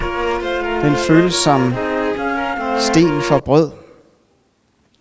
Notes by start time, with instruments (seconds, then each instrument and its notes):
0.00 cello A#3, clarinet F4, violin A#4, flute C#5
0.41 cello A3, violin C5, flute F5
0.62 violin A#4
0.87 violin C5
1.08 flute D#5
1.28 cello A#3, violin A#4, flute C#5
1.70 cello C4, clarinet D#4, violin G#4, flute D#5
2.15 clarinet C#4, cello C#4, flute F5
2.35 violin A#4
2.56 cello A3, clarinet C4, violin C5
2.99 cello A#3, clarinet F4, violin A#4, flute C#5